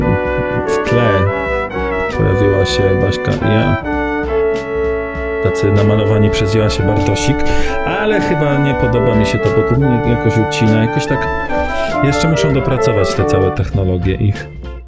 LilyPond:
<<
  \new Staff \with { instrumentName = "trumpet" } { \time 4/4 \tempo 4 = 141 b'4. cis''8 d''4 e''4 | fis''8 e''8 d''2. | g''4 fis''4 e''2~ | e''1 |
fis''2 g''4 fis''4~ | fis''4 e''2 fis''4~ | fis''4. g''8 a''4 g''4 | f''4 e''8 f''16 g''16 e''4 d''4 | }
  \new Staff \with { instrumentName = "horn" } { \time 4/4 fis'2 b'2 | ais'4 fis'2. | e'4 a'2.~ | a'1~ |
a'1 | b'2 a'2~ | a'2. d''8 e''8~ | e''8 d''4 cis''16 b'16 cis''4 a'4 | }
  \new Staff \with { instrumentName = "trombone" } { \time 4/4 d'2. cis'8 b8 | cis'4 b2. | e'4 d'4 cis'2~ | cis'1 |
d'2 e'4 d'4~ | d'2 cis'4 d'4~ | d'2 e'4 d'8 e'8 | f'8 a'8 ais'8 e'8 a'8 g'8 fis'4 | }
  \new Staff \with { instrumentName = "tuba" } { \time 4/4 b4. a8 g2 | fis4 b2. | cis'4 d'4 a2~ | a1 |
d'2 cis'4 d'4 | b4 g4 a4 d4~ | d4 d'4 cis'4 b8 cis'8 | d'4 g4 a4 d4 | }
>>